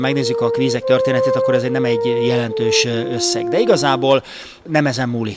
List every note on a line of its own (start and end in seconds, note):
0.00 0.81 A#4
0.81 1.63 C5
1.63 2.46 A#4
2.47 2.88 A4
2.88 4.13 F4